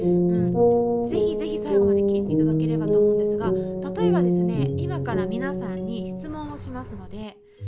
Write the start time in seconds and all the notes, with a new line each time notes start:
0.00 F3
0.54 A#3
1.13 G#3
1.68 G3
2.28 D#3
2.84 G#3
3.43 F#3
3.98 F3
4.53 C#3
5.10 F#3